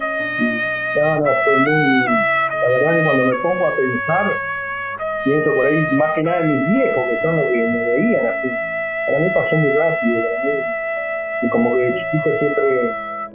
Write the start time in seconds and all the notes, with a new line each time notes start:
0.00 D#5
1.24 E5
1.66 F#5
2.07 E5
2.50 D#5
3.31 C#5
4.98 D#5
6.24 E5